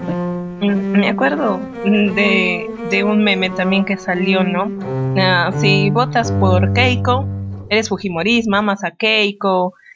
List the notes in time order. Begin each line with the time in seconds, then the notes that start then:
0.00 F3
0.73 G3
1.38 C4
1.72 A#3
2.08 A3
2.77 A#3
3.46 F#3
4.13 G3
4.84 C3
5.52 D3
6.21 G2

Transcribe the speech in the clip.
Pues. Mm, me acuerdo de, de un meme también que salió, ¿no? Ah, si votas por Keiko, eres Fujimorismo, amas a Keiko,